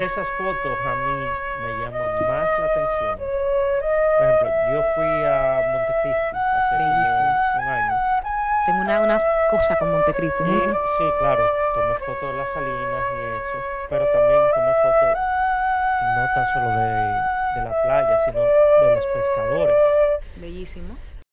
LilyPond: \new Staff \with { instrumentName = "flute" } { \time 4/4 \tempo 4 = 95 cis''2. dis''4~ | dis''4 cis''4 dis''4 e''4~ | e''2 fis''2 | gis''8 fis''8 gis''4 e''4. d''8 |
cis''4 d''2 cis''4~ | cis''2 d''4 e''4 | fis''1 | e''4 d''4 cis''4 d''4 | }